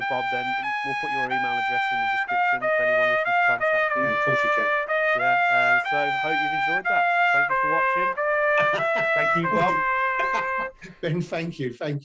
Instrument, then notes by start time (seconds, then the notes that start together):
trumpet
0.00 G5
0.63 G#5
1.29 G5
2.27 F5
2.61 D#5
3.24 F5
3.60 D#5
3.89 D5
4.87 D#5
5.18 F5
5.84 G5
6.84 F5
7.49 C5
8.16 D5
8.77 E5
9.43 C5